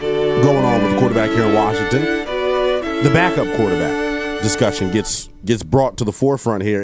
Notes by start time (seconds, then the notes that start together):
0.00 D3 F#4 A4 D5
0.54 G3 D4 B4
1.11 C#4 E4 A4 E5
1.70 D4 F#5
1.94 E4
2.25 B3 F#4 B4 D5
2.81 C#4 E4 A4 E5
3.38 D4 F#5